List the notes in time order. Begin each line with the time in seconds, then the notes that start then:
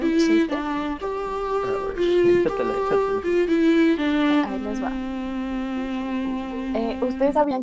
0.01 E4
0.48 D4
1.01 G4
1.96 F4
2.48 G4
3.23 F4
3.48 E4
3.97 D4
4.46 C4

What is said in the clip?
un chiste? A ver. Échatela, échatela. Eh, Ahí les va. Eh, ¿Ustedes sabían